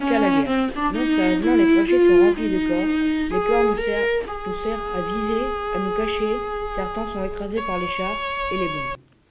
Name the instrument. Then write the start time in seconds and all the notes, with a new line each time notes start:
viola
0.00 C#4
0.46 C4
0.75 D4
0.94 D#4
1.42 E4
1.87 F4
2.36 D#4
3.30 G#4
3.77 A#4
4.27 G#4
7.57 C#5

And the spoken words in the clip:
qu'à la guerre. Non, sérieusement, les tranchées sont remplies de corps. Les corps nous servent, nous servent à viser, à nous cacher. Certains sont écrasés par les chars et les bombes.